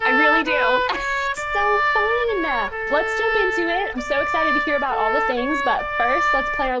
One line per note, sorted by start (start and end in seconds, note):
0.00 0.44 A4
0.45 0.90 B4
0.93 1.36 C#5
1.36 2.27 D5
2.27 2.70 C#5
2.70 3.95 A4
3.96 4.87 D5
4.89 5.35 A4
5.35 5.77 C#5
5.77 6.68 D5